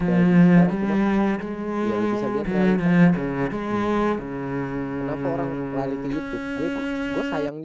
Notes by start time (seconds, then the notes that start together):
0.00 F3
0.69 G3
1.40 G#3
2.46 F#3
2.79 F3
3.16 C#3
3.50 G#3
4.18 C#3
6.12 C#4